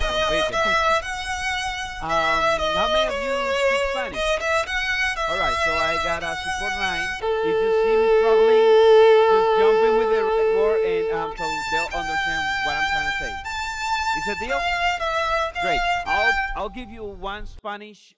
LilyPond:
\new Staff \with { instrumentName = "violin" } { \time 4/4 \tempo 4 = 116 dis''4 e''4 fis''2 | e''4 dis''4 cis''2 | dis''8 e''8 fis''4 e''2 | fis''2 a'2~ |
a'1~ | a'2 a''4 g''4~ | g''2 a''2 | f''4 e''4 f''4 g''4 | }